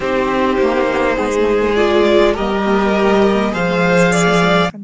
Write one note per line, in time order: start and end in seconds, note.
0.00 0.57 C4
0.00 1.75 D#4
0.00 1.16 G4
0.00 1.75 C5
0.58 1.17 A#3
1.16 2.36 G#3
1.16 2.33 G#4
1.75 2.34 F4
1.75 2.34 D5
2.33 3.53 G3
2.33 3.52 G4
2.33 3.51 A#4
2.33 3.54 D#5
3.52 4.70 F3
3.52 4.69 G#4
3.52 4.12 C5
3.52 4.70 F5
4.12 4.70 D5